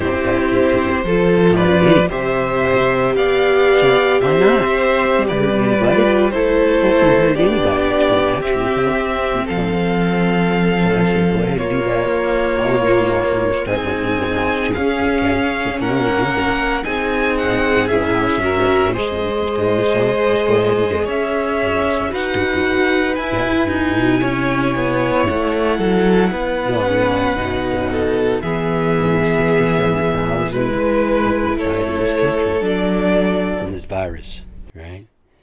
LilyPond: <<
  \new Staff \with { instrumentName = "violin" } { \time 4/4 \tempo 4 = 57 c''4. d''8 e''4 f''4 | e''4 d''4 c''4 d''4 | e''4 f''2 cis''4~ | cis''4 gis''4 f''4 fis''4 |
gis''8 fis''8 e''4 dis''2 | e''4 fis''4 gis''2 | fis''2. e''4~ | e''4 b'4 cis''4 d''4 | }
  \new Staff \with { instrumentName = "violin" } { \time 4/4 g'4 a'8 b'8 c''4 d''4 | c''4 b'4 a'4 g'4~ | g'4 a'2 f'4~ | f'4 gis'2 ais'4 |
gis'4. ais'8 c''2 | cis''4 b'2 cis''4~ | cis''8 a'8 b'4. a'8 gis'4~ | gis'4 b'4 a'2 | }
  \new Staff \with { instrumentName = "viola" } { \time 4/4 e'4 f'4 g'2~ | g'4. f'8 e'4 d'4 | c'2. ais4~ | ais4 dis'4 cis'2 |
dis'4 e'8 fis'8 gis'2~ | gis'4 fis'4 e'2~ | e'4. cis'8 dis'4 b4~ | b4 e'2 d'4 | }
  \new Staff \with { instrumentName = "cello" } { \time 4/4 c'4 f4 c4 b4 | c'4 g4 a4 b4 | c'4 f2 ais4~ | ais4 c'4 cis'4 ais4 |
c'4 cis'4 gis2 | cis'4 dis'4 e'8 dis'8 cis'8 b8 | a8 fis8 b4 b,4 e4~ | e4 gis4 a4 fis4 | }
>>